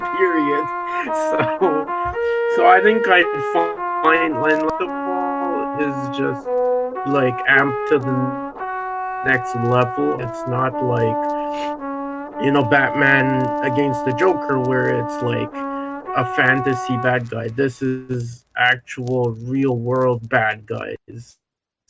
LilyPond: \new Staff \with { instrumentName = "trombone" } { \time 4/4 \tempo 4 = 112 f'2 dis'4 cis'8 f'8 | ais'2 gis'4 f'4 | dis'4 cis'2. | b4 fis'4 gis'4 cis'4 |
fis'2. e'4 | d'2 cis'4 d'4~ | d'1~ | d'4 cis'4 fis'2 | }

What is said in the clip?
Period. So, so I think I'd find Len Wall is just like amped to the next level. It's not like you know Batman against the Joker, where it's like a fantasy bad guy. This is actual real world bad guys.